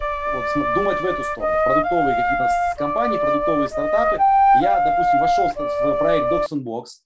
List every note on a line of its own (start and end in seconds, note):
0.00 1.38 D5
1.38 1.83 D#5
1.83 2.75 F5
2.77 3.69 D5
3.70 4.17 D#5
4.17 4.61 G5
4.61 5.53 F5
5.55 6.46 D5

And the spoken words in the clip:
вот думать в эту сторону, в продуктовые какие-то компании, продуктовые стартапы. Я, допустим, вошел в проект Docs Box,